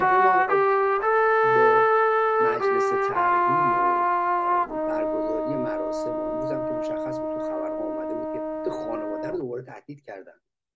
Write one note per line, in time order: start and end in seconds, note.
0.00 0.48 F#4
0.48 1.01 G4
1.02 2.58 A4
2.59 3.12 G4
3.14 4.68 F4
4.68 9.38 D#4